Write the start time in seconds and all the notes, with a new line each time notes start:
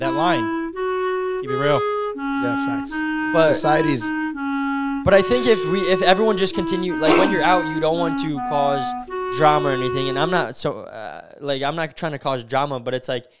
0.00 E4
0.72 F#4
1.44 G#4
2.15 C#4
2.88 D#4
3.60 E4
3.97 D#4
4.33 C#4
5.06 F#4
6.50 E4
6.86 D#4
7.92 C#4
8.33 B3
9.07 F#4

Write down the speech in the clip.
That line. Let's keep it real. yeah facts But- society's But I think if we if everyone just continue like when you're out, you don't want to cause drama or anything. And I'm not so uh, like I'm not trying to cause drama, but it's like